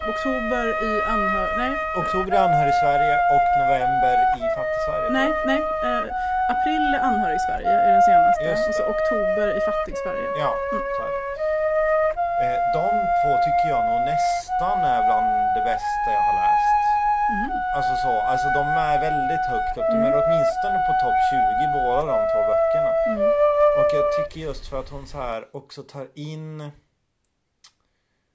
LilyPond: \new Staff \with { instrumentName = "flute" } { \time 4/4 \tempo 4 = 79 dis''2. f''4~ | f''4 fis''8. e''16 dis''2 | fis''2 f''4 dis''4~ | dis''4 cis''2 dis''4 |
f''2. fis''4~ | fis''8. gis''2~ gis''16 fis''4~ | fis''2 e''4 fis''4~ | fis''4 e''4. d''4. | }